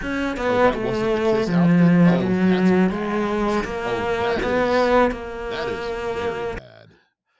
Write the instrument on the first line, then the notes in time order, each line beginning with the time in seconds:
cello
0.02 C#4
0.36 B3
0.73 A3
1.46 F3
2.19 F#3
2.90 G#3
3.64 A#3
4.42 B3
5.11 A#3